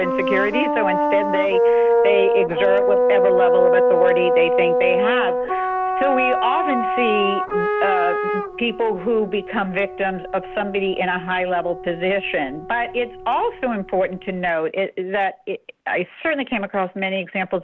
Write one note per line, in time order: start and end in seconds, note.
0.00 0.50 C4
0.50 1.49 D4
1.49 2.49 A#3
2.54 5.48 B3
5.48 7.48 F#4
7.50 8.46 G#4
8.46 14.46 F#4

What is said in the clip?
insecurity. So instead, they they exert whatever level of authority they think they have. So we often see uh, people who become victims of somebody in a high level position. But it's also important to note it, that it, I certainly came across many examples